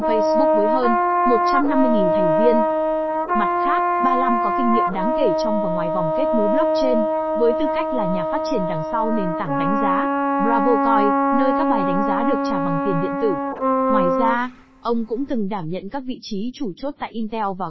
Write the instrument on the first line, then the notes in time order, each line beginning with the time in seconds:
trombone
0.00 D#4
0.82 F4
1.64 D#4
3.28 F4
4.93 D#4
9.45 C#4
13.56 C4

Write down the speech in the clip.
Facebook với hơn 150.000 thành viên. Mặt khác, Ba Lam có kinh nghiệm đáng kể trong và ngoài vòng kết nối blockchain, với tư cách là nhà phát triển đằng sau nền tảng đánh giá, Bravo Coin, nơi các bài đánh giá được trả bằng tiền điện tử. Ngoài ra, ông cũng từng đảm nhận các vị trí chủ chốt tại Intel và